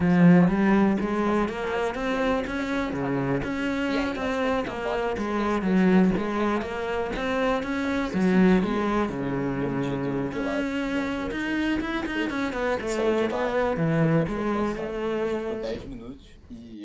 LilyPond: \new Staff \with { instrumentName = "cello" } { \time 4/4 \tempo 4 = 122 f4 g4 gis4 ais4 | c'4 cis'4 cis4 cis'4~ | cis'8 c'4 ais4 gis4 fis8~ | fis8 gis4 ais4 c'4 cis'8~ |
cis'8 fis4 gis4 cis4.~ | cis4 cis'2 dis'4 | e'8 dis'8 cis'8 b8 a4 b4 | e4 gis4 a2 | }